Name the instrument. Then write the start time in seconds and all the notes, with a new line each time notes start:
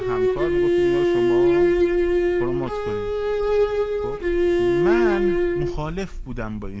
viola
0.00 F#4
0.37 F4
2.66 G#4
4.21 F4